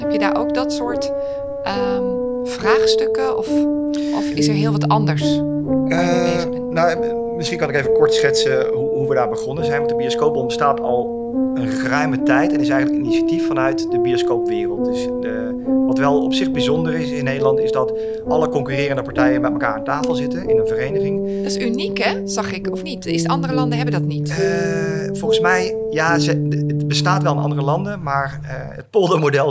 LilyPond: \new Staff \with { instrumentName = "tuba" } { \time 4/4 \tempo 4 = 69 d'4 cis'4 b4 a4 | d'4 d4 d'8 c'8 b4 | ais4 a2 ais4~ | ais4 c'4 d'4 e'4 |
f'4 b4 c'4 b4 | a4 b8 cis'8 d'8 cis'8 b8 a8 | g2 fis8 e8 d4 | g4 a4 d2 | }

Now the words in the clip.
Heb je daar ook dat soort ehm, vraagstukken? Of, of is er heel wat anders? je Eh, nou, misschien kan ik even kort schetsen hoe, hoe we daar begonnen zijn. Want de bioscoopbond bestaat al een ruime tijd en is eigenlijk een initiatief vanuit de bioscoopwereld. Dus de, wat wel op zich bijzonder is in Nederland, is dat alle concurrerende partijen met elkaar aan tafel zitten in een vereniging. Dat is uniek, hè? Zag ik, of niet? Is andere landen hebben dat niet? Eh, volgens mij, ja, ze, het bestaat wel in andere landen, maar eh, het poldermodel